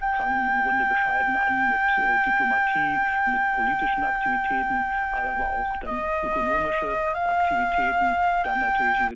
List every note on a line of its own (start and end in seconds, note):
0.00 5.85 G5
5.85 7.14 D#5
7.14 8.44 F5
8.44 9.09 G5